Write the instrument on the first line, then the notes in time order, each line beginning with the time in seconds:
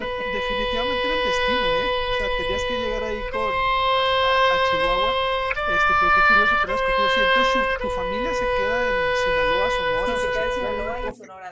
oboe
0.00 B4
3.31 C5
5.55 D5
6.67 C5
7.79 B4